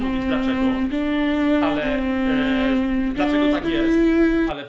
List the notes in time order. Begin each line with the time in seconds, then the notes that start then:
0.00 C4
0.90 D4
1.80 C4
3.16 D4
3.63 E4